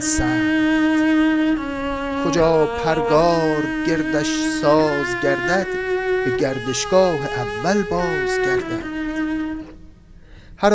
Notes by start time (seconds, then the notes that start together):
0.00 D#4
1.56 C#4
2.40 A#3
3.19 D#4
4.80 F4
5.62 F#4
6.39 G#4
7.99 F#4
8.60 E4
8.81 D#4